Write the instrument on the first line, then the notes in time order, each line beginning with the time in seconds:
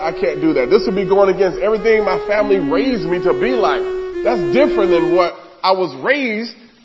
viola
0.00 F#4
1.76 G#4
2.38 C#4
2.95 F#4
4.13 F4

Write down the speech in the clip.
I can't do that. This would be going against everything my family raised me to be like. That's different than what I was raised.